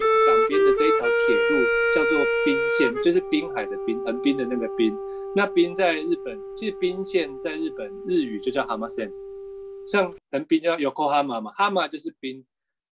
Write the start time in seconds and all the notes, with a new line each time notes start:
0.00 A4
0.50 G4
0.76 A4
1.02 A#4
2.92 G#4
3.04 G4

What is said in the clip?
港边的这一条铁路叫做滨线，就是滨海的滨，横滨的那个滨。那滨在日本，其实滨线在日本日语就叫浜线，像横滨叫 Yokohama 嘛，哈马就是滨，